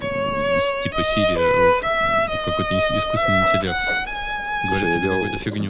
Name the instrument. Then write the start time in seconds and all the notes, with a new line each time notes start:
violin
0.01 C#5
0.92 D#5
1.36 B4
1.82 E5
2.27 D#5
3.16 E5
3.66 F#5
4.06 G#5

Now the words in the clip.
типа Siri, э, какой-то ис- искусственный интеллект. Слушай, Говорит я делал какую-то фигню.